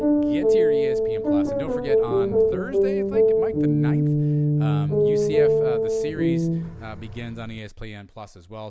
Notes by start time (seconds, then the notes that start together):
0.00 D4
0.41 A3
1.24 D4
1.45 C#4
1.67 B3
1.87 A3
2.09 G3
2.31 A3
2.51 F#3
2.72 G3
3.13 A3
3.53 D3
4.90 G#3
5.31 A3
6.17 E3